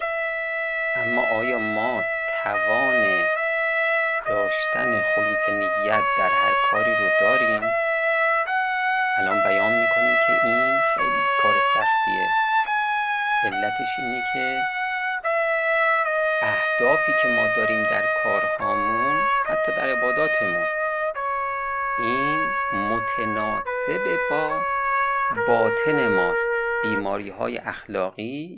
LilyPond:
\new Staff \with { instrumentName = "trumpet" } { \time 4/4 \tempo 4 = 71 e''2. dis''4 | e''4 dis''2 cis''4 | dis''4 e''4 fis''4 e''4~ | e''4 cis''4 a''4 gis''4 |
fis''2 e''4 dis''4~ | dis''2 cis''4 dis''4~ | dis''4 cis''2. | b'4 cis''4 ais'2 | }